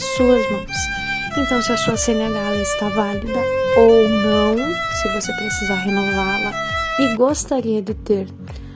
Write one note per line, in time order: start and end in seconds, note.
0.00 0.65 C5
0.68 1.30 G5
1.30 1.93 E5
1.93 3.23 D5
3.26 3.88 C5
3.88 4.53 D5
4.57 5.22 E5
5.24 5.87 F#5
5.87 6.51 G5
6.51 7.17 E5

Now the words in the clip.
suas mãos. Então, se a sua CNH está válida ou não, se você precisar renová-la e gostaria de ter